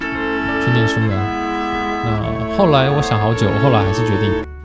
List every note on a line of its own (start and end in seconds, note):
0.00 1.10 A3
0.00 1.11 C#4
0.00 3.32 E4
0.00 1.09 A4
1.09 2.22 G#3
1.09 2.20 B3
1.09 2.21 E5
2.20 2.75 A3
2.20 3.32 A3
2.20 4.44 C#5
2.77 3.33 B3
3.32 4.44 A2
3.32 3.89 C#4
3.32 4.43 A4
3.89 4.44 D#4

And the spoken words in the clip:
去念书呢？那后来我想好久，后来还是决定，